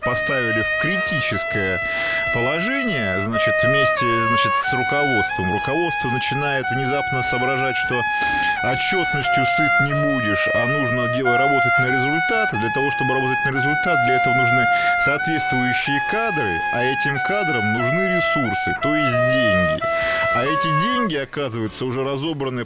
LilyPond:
\new Staff \with { instrumentName = "trumpet" } { \time 4/4 \tempo 4 = 91 dis''2 e''2~ | e''4 dis''4 cis''4 fis''4 | gis''2 fis''2 | gis''4 fis''4 f''4 dis''4~ |
dis''4 f''4 fis''4 gis''4~ | gis''8 fis''8 f''2 fis''4 | gis''2 fis''4 e''4 | fis''8 e''8 dis''4 e''4 cis''4 | }